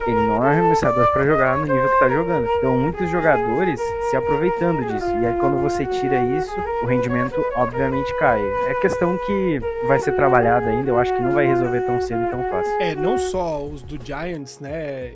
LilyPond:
\new Staff \with { instrumentName = "flute" } { \time 4/4 \tempo 4 = 144 ais'4 a'4 d''4 dis''8 cis''8 | c''4 ais'2 gis'4~ | gis'4 ais'2~ ais'8 gis'16 fis'16 | f'2 fis'4. gis'8 |
ais'8 b'8 cis''8 b'8 cis''8 ais'8 b'4~ | b'2. ais'4 | fis'4 gis'4 fis'4 f'4 | fis'4 f'8 fis'8 gis'4 fis'4 | }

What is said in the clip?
Ele não é um arremessador para jogar no nível que tá jogando. Então, muitos jogadores se aproveitando disso. E aí, quando você tira isso, o rendimento obviamente cai. É questão que vai ser trabalhada ainda, eu acho que não vai resolver tão cedo e tão fácil. É, não só os do Giants, né?